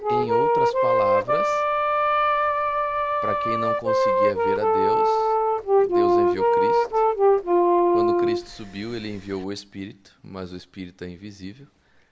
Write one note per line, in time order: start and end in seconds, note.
0.00 0.25 G#4
0.25 0.72 A#4
0.72 1.23 C5
1.26 3.83 D5
3.83 4.33 C5
4.33 4.58 A#4
4.58 5.60 A4
5.63 5.86 G4
5.86 6.35 F4
6.35 6.86 A#4
6.90 7.14 A4
7.14 7.40 G4
7.42 8.44 F4